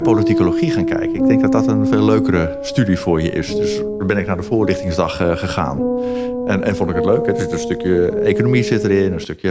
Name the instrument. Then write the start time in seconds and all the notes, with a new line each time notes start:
tuba
0.00 E4
1.17 C4
2.31 C#4
3.48 G#3
4.59 C#4
5.77 B3
6.92 A#3
8.08 G#3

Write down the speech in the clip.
politicologie gaan kijken. Ik denk dat dat een veel leukere studie voor je is. Dus dan ben ik naar de voorlichtingsdag gegaan. En, en vond ik het leuk. Hè? Dus een stukje economie zit erin, een stukje